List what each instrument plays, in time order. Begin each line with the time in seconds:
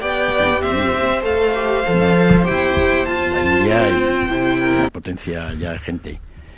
0.00 cello B3, viola G4, violin D5 G5
0.61 cello C4, violin C5 E5
1.21 cello A3, viola A4, violin F5
1.54 viola G4
1.85 cello F3, viola A4
2.43 cello E4, viola G4, violin G5
3.05 cello F4, viola F4, violin A5
3.68 cello C4, violin G5
4.29 cello C3, viola E4
4.59 violin A#4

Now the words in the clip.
que tienen allí, ¿no? Pues en la India y una potencia ya de gente.